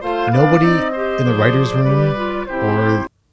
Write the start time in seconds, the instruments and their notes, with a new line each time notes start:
0.00 bassoon A3, clarinet F4, oboe C5, flute F5
0.30 bassoon B3, clarinet D4, oboe D5
0.59 bassoon C4, clarinet D#4, flute D#5
0.92 clarinet G4, oboe C5
1.21 bassoon F3, clarinet G#4, flute D5
1.83 bassoon G3, clarinet G4, oboe B4
2.16 clarinet F4
2.46 bassoon C3, clarinet E4, oboe G4, flute C5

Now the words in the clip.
nobody in the writers room or